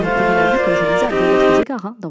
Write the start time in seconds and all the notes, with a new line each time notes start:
0.00 A3 F4 C5 F5
0.55 A#3 D5
0.85 A#4
1.08 C4 D#4 G4 D#5